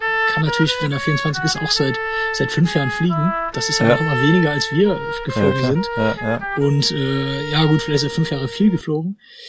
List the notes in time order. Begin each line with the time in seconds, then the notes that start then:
0.00 A4
0.45 A#4
0.66 B4
0.90 C#5
1.33 F#4
1.54 G#4
1.74 A4
2.64 G#4
3.08 E4
3.53 A4
4.84 A#4
5.27 C5
5.74 A#4
6.16 G#4
6.40 G4
6.60 A#4